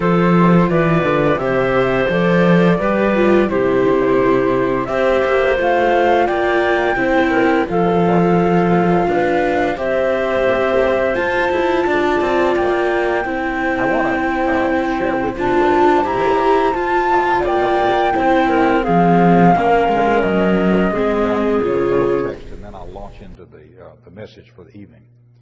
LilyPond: <<
  \new Staff \with { instrumentName = "flute" } { \time 4/4 \tempo 4 = 86 c''4 d''4 e''4 d''4~ | d''4 c''2 e''4 | f''4 g''2 f''4~ | f''2 e''2 |
a''2 g''2~ | g''2 a''4 ais''4 | a''4 g''2 f''4~ | f''4 dis''2 cis''4 | }
  \new Staff \with { instrumentName = "clarinet" } { \time 4/4 a'4 b'4 c''2 | b'4 g'2 c''4~ | c''4 d''4 c''8 ais'8 a'4~ | a'4 b'4 c''2~ |
c''4 d''2 c''4~ | c''1~ | c''4 d''4 c''8 ais'8 gis'4 | ais'2 gis'2 | }
  \new Staff \with { instrumentName = "viola" } { \time 4/4 f'2 g'4 a'4 | g'8 f'8 e'2 g'4 | f'2 e'4 f'4~ | f'2 g'2 |
f'2. e'4~ | e'2 f'4 g'4 | f'2 e'4 c'4 | cis'2 c'4 f'4 | }
  \new Staff \with { instrumentName = "cello" } { \time 4/4 f4 e8 d8 c4 f4 | g4 c2 c'8 ais8 | a4 ais4 c'4 f4~ | f4 d'4 c'2 |
f'8 e'8 d'8 c'8 ais4 c'4~ | c'2 d'4 e'4 | f'4 ais4 c'4 f4 | ais8 gis8 fis4 gis4 cis4 | }
>>